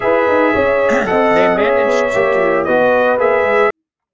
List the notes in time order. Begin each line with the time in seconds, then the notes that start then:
0.00 E4 G#4 B4 E5
0.27 D#4
0.52 C#4 C#5
1.05 C4 A4 D#5 F#5
1.56 C#4 G#4 C#5 E5
1.86 B3
2.14 A#3 G4
2.64 B3 F#4 B4 D#5
3.18 A#3 G#4 E5
3.42 G#3